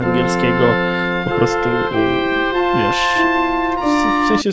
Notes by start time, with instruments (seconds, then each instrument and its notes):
0.00 tuba F3, trombone C4, oboe A4 F5
1.25 tuba F4, trombone A4, oboe C5
1.91 tuba E4, trombone G4, oboe G5
2.51 tuba F4, trombone F4, oboe A5
3.15 tuba E4
3.76 oboe D5 A#5
3.82 tuba D4